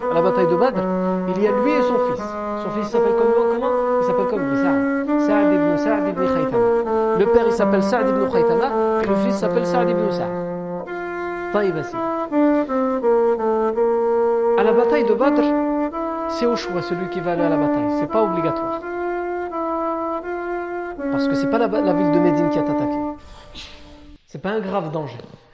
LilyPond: \new Staff \with { instrumentName = "bassoon" } { \time 4/4 \tempo 4 = 83 b4 fis4 b4 gis4 | ais4 b4 cis'4 d'4~ | d'8 c'8 ais8 a8 ais8 g8 c'8 ais8 | a8 g8 f2 f'4~ |
f'8 e'8 d'8 c'8 ais8 a8 ais4~ | ais4 d'4 e'4 f'4 | d'4 e'4 f'4 e'4 | f'4 cis'4 d'2 | }